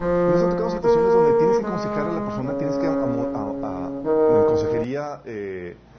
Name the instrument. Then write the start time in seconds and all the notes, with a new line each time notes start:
bassoon
0.00 F3
0.82 A#3
1.61 G#3
2.41 C#3
4.03 D#3